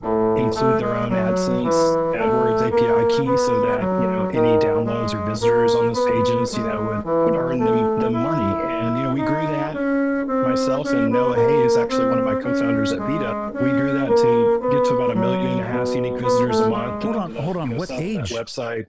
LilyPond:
\new Staff \with { instrumentName = "bassoon" } { \time 4/4 \tempo 4 = 111 a,4 a8 gis8 fis4 e4 | a4 ais4 b4 fis4 | dis4 gis4 ais4 b4 | gis4 e4 a4 e'4~ |
e'4 dis'4 cis'4 c'4 | cis'8 b8 ais4 c'4 cis'4 | gis4 cis'4 ais4 b4 | fis4 b,4 b8 a8 gis4 | }